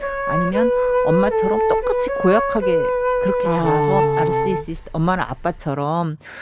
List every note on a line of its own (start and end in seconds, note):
0.00 0.52 C#5
0.52 1.30 B4
1.30 1.81 A4
1.82 2.07 B4
2.07 2.58 C#5
2.60 3.63 B4
3.63 4.66 A4